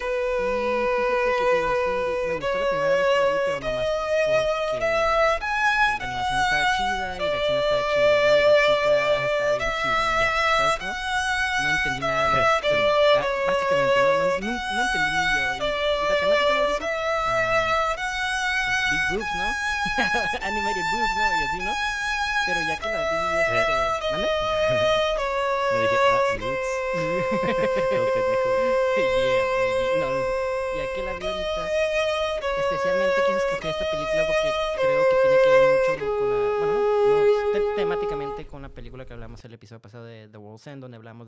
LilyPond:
\new Staff \with { instrumentName = "violin" } { \time 4/4 \tempo 4 = 50 b'2 cis''4 dis''4 | e''8 gis''8 fis''4 d''2 | e''4 fis''4 e''8 d''8 cis''4 | fis''4 d''4 e''4 fis''4 |
gis''4 a''4 gis''4 e''4 | dis''4 cis''4 c''2~ | c''2 dis''4 cis''4 | dis''4 c''4 gis'2 | }